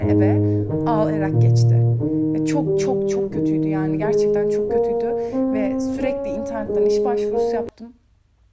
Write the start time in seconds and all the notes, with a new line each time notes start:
0.00 G#2
0.68 D#3
1.32 A#2
1.99 D#3
2.65 G3
3.33 D#3
4.01 G#3
4.69 A#3
5.32 C4
5.99 C#4
6.68 G#3
7.32 A#3